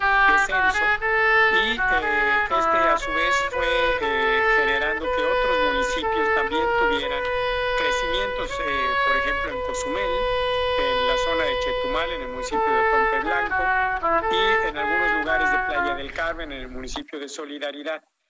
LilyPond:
\new Staff \with { instrumentName = "oboe" } { \time 4/4 \tempo 4 = 120 g'4 fis'8 gis'8 a'4. fis'8 | gis'4 e'4 cis''4 b'4 | a'2 b'2 | a'4 ais'4 b'2~ |
b'4 cis''2 b'4~ | b'1~ | b'4 a'4. gis'8 fis'4 | e'8 a'4 gis'4 fis'4 f'8 | }